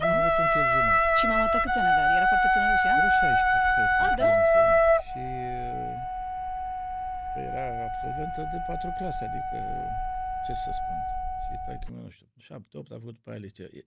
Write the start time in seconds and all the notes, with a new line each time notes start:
0.00 E5
1.66 F#5
4.19 E5
4.98 F#5